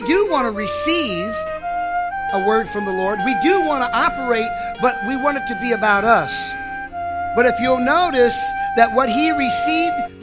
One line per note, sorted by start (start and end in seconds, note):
0.00 0.25 A#4
0.25 0.52 C5
0.53 1.06 D5
1.06 1.59 D#5
1.60 2.10 F5
2.10 2.63 G5
2.65 3.17 G#5
3.17 3.69 G5
3.69 4.75 F5
4.77 6.89 G5
6.91 7.97 F5
7.99 9.01 G5
9.01 10.07 F5